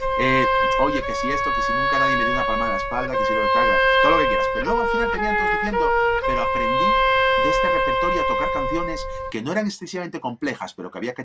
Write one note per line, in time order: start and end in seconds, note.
0.00 1.01 C5
1.01 3.08 C#5
3.12 4.65 C5
4.65 5.17 A#4
5.17 5.68 G#4
5.72 6.22 A#4
6.22 9.32 C5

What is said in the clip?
eh, oye, que si esto, que si nunca nadie me dio una palmada en la espalda, que si lo tal, todo lo que quieras. Pero luego al final terminan todos diciendo, pero aprendí de este repertorio a tocar canciones que no eran excesivamente complejas, pero que había que